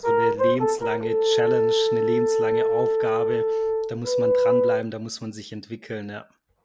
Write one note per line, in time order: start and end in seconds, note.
0.03 0.37 A#4
0.37 0.57 C5
0.59 0.79 A4
0.80 1.00 A#4
1.01 4.03 A4
4.03 4.83 B4